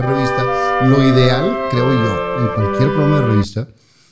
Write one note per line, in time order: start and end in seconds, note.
0.00 0.85 B3
0.00 1.73 G4
0.00 1.29 D5
0.00 0.43 G5
0.46 0.89 F5
0.85 1.70 C4
0.85 1.73 E5
1.31 2.58 C5
1.73 2.60 F3
1.73 2.58 A4
1.73 3.44 D5
2.58 3.44 G3
2.58 3.44 G4
2.58 3.44 B4